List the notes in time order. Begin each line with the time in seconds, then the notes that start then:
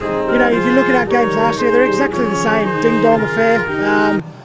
0.00 G#3 C4 D#4 G#4
0.25 G3 A#4
0.51 F3 F4 G#4 C5
1.05 G3 D#4 A#4 C#5
1.57 G#3 G#4 C5
1.86 G3
2.12 F3 C#4 C#5
2.60 D#3 D#4 C5
3.14 C#3 F4 A#4
3.66 D#3 D#4 G4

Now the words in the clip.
you know if you look at our games last year, they're exactly the same ding dong affair. Um,